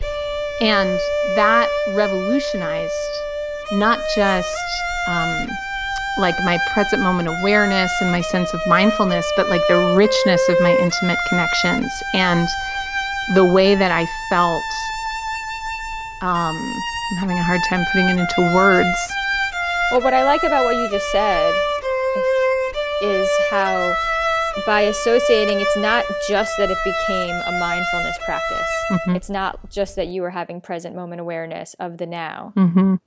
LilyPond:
\new Staff \with { instrumentName = "violin" } { \time 4/4 \tempo 4 = 66 d''1 | dis''4 f''4 g''2 | f''4 dis''4 d''4 c''4 | f''4 g''2 a''4~ |
a''2 ais''4 a''8 g''8 | f''4 g''8 f''8 e''4 d''4 | c''4 d''4 e''4 d''4~ | d''4 e''4 f''4 e''4 | }